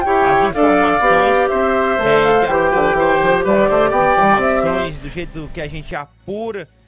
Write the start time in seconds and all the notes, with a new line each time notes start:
0.00 E4 G4 C#5 G5
0.53 D4 A4 D5 F5
1.00 B3 G4
1.48 C4 C5 E5
1.98 A3 A4
2.23 F5
2.46 E3 G4 G5
2.70 D3 B4
2.93 E3 C5
3.22 F3
3.44 G3 B4 D5
3.68 A3 C5
3.89 B3 D5 G5
4.21 G3
4.37 C4 E5
4.64 C5